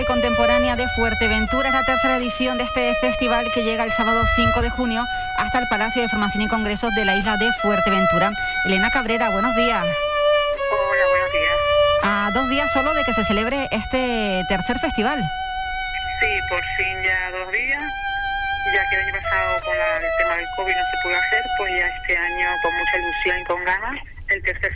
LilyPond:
\new Staff \with { instrumentName = "violin" } { \time 4/4 \tempo 4 = 81 d''4 fis''4 e''4 dis''4~ | dis''4~ dis''16 e''4 fis''4.~ fis''16~ | fis''4~ fis''16 g''8 fis''8 e''4 fis''8.~ | fis''16 e''4 d''4 cis''4 d''8.~ |
d''16 e''2 fis''4.~ fis''16~ | fis''1 | g''2 e''8 dis''8 e''8 fis''8~ | fis''2 gis''2 | }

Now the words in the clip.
y Contemporánea de Fuerteventura. Es la tercera edición de este festival que llega el sábado 5 de junio hasta el Palacio de Formación y Congresos de la isla de Fuerteventura. Elena Cabrera, buenos días. Hola, buenos días. A dos días solo de que se celebre este tercer festival. Sí, por fin ya dos días, ya que el año pasado con la- el tema del COVID no se pudo hacer, pues ya este año con mucha ilusión y con ganas el tercer